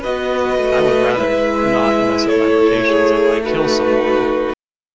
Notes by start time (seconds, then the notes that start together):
0.00 B3 F#4 B4 D#5
0.57 A3
1.16 G#3 E4 E5
2.25 A3 A4 C#5
2.86 G#4
3.43 D#4 F#4 B4